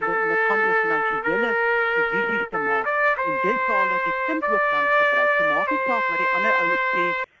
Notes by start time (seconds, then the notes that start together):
0.01 A4
1.23 A#4
2.53 A4
2.84 D5
3.17 C5
4.41 D5
5.67 C5